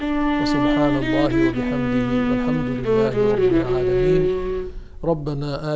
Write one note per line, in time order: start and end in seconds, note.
0.00 1.01 D4
1.01 1.27 D#4
1.31 1.54 E4
1.54 2.83 B3
2.84 3.10 A3
3.12 3.37 G#3
3.37 3.50 F#3
3.51 3.63 E3
3.63 4.67 F#3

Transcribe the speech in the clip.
وسبحان الله وبحمده والحمد لله رب العالمين. ربنا